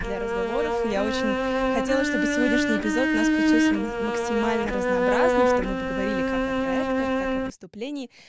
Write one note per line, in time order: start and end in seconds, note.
0.01 0.95 A#3
0.95 1.87 C4
1.87 2.81 D4
2.82 3.74 D#4
3.74 4.67 A#3
4.69 5.62 B3
5.64 7.50 C4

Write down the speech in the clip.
для разговоров. Я очень хотела, чтобы сегодняшний эпизод у нас получился максимально разнообразным, чтобы мы поговорили как о проектах, так и о поступлении.